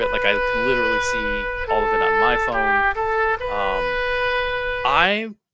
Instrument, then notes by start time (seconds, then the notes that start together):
oboe
0.00 B4
1.67 A4
2.52 G4
2.95 A4
3.40 B4